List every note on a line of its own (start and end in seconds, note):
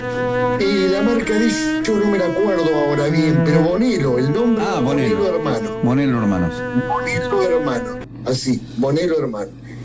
0.00 0.60 B3
0.60 1.21 C#4
1.24 1.83 D#4
1.83 3.06 E4
3.08 3.68 E3
3.68 6.15 A3
6.15 8.00 B3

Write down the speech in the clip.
Y la marca de ellos no me la acuerdo ahora bien, pero Bonelo, el nombre Ah, Bonelo. Bonelo hermano. Bonelo Hermanos. Bonelo hermano, así, Bonelo hermano.